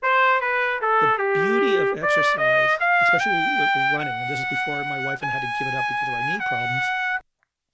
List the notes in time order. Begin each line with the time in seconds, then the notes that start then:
0.02 C5
0.40 B4
0.81 A4
1.17 G4
2.01 D5
2.37 D#5
2.79 F5
3.19 G5
3.98 F#5
5.20 G#5
6.39 F#5